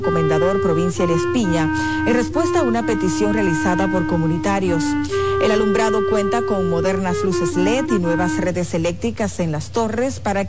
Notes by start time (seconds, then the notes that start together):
0.00 G4
0.95 F4
1.39 D#4
2.30 F4
2.76 D#4
4.63 D4
5.08 G4
7.04 G#4
7.29 F4
7.51 D4
7.75 D#4
7.87 F4
8.00 D#4